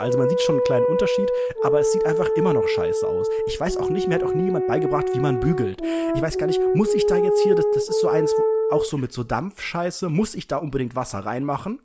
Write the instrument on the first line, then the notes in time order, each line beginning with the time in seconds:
horn
0.00 B4
1.56 A4
3.65 F#4
5.78 E4
6.31 F#4
6.81 G#4
7.87 A4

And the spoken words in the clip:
Also man sieht schon einen kleinen Unterschied, aber es sieht einfach immer noch scheiße aus. Ich weiß auch nicht, mir hat auch nie jemand beigebracht, wie man bügelt. Ich weiß gar nicht, muss ich da jetzt hier, das, das ist so eins, wo, auch so mit so Dampfscheiße, muss ich da unbedingt Wasser reinmachen?